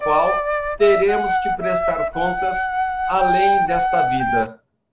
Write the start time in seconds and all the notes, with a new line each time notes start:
0.00 D5
0.79 E5
1.06 F#5
1.59 E5
2.11 F#5
3.17 G5
3.66 F#5
4.18 G5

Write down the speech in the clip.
qual teremos que prestar contas além desta vida.